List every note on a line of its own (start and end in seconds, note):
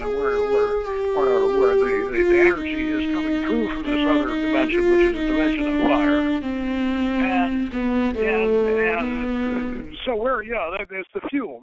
0.00 0.84 G#4
0.84 2.13 G4
2.13 2.55 F4
2.55 3.84 D#4
3.85 4.27 D4
4.27 4.69 D#4
4.71 5.14 F4
5.14 5.56 D#4
5.56 6.41 D4
6.41 7.70 C4
7.72 8.14 B3
8.14 8.98 A3
8.98 9.84 B3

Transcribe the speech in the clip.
in where where where where the the energy is coming through from this other dimension, which is a dimension of fire, and and and so where yeah that is the fuel.